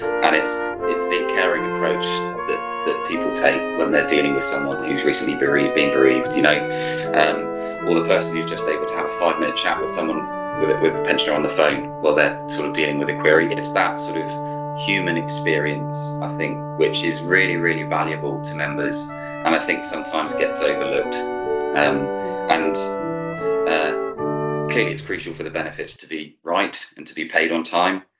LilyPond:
<<
  \new Staff \with { instrumentName = "trumpet" } { \time 4/4 \tempo 4 = 77 ais'4 c''2 cis''4 | dis''4 f''4 fis''4 dis''4 | fis''4 e''2 cis''4~ | cis''4 d''4 e''4 fis''4~ |
fis''1~ | fis''1~ | fis''8 e''8 fis''2.~ | fis''4 e''2 d''4 | }
  \new Staff \with { instrumentName = "horn" } { \time 4/4 f'4. g'8 a'4 ais'4 | gis'2 fis'2~ | fis'4 e'4 gis'4 a'4~ | a'1~ |
a'1~ | a'1~ | a'2 cis''4 fis'4 | b'2 a'8 g'8 fis'4 | }
  \new Staff \with { instrumentName = "trombone" } { \time 4/4 d'4 c'4 f'2 | dis'4 cis'2 b4~ | b2 e'2~ | e'4 d'4. cis'8 d'4~ |
d'1~ | d'1~ | d'2 cis'4 d'4~ | d'2 cis'4 a4 | }
  \new Staff \with { instrumentName = "tuba" } { \time 4/4 ais4 a4 f4 ais4 | c'4 cis'4 ais4 b4 | dis4 gis4 e4 a4~ | a8 g8 fis8 d8 a4 d4~ |
d1~ | d1 | d'4. cis'8 b8 ais8 b8 a8 | g8 fis8 g8 e8 a4 d4 | }
>>